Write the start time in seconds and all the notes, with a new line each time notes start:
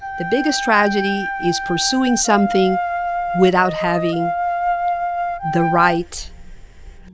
0.00 G5
2.23 F5
3.52 D#5
4.12 F5
5.38 G5